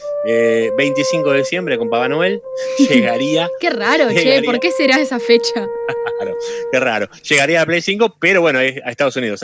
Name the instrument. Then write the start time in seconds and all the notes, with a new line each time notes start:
horn
0.00 D5
0.60 C5
1.52 A#4
2.43 C5
3.63 A#4
4.53 C5
5.12 A#4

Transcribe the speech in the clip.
25 eh, de diciembre con Papá Noel, llegaría. qué raro, che, ¿por qué será esa fecha? Claro, qué raro. Llegaría a Play 5, pero bueno, a Estados Unidos.